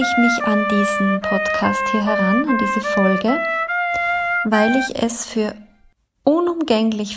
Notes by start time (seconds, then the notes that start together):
0.00 F5
0.39 D5
1.22 D#5
1.63 C5
2.05 D5
2.47 C5
2.83 D5
3.27 E5
3.67 F5
4.51 G5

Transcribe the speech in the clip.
ich mich an diesen Podcast hier heran, an diese Folge, weil ich es für unumgänglich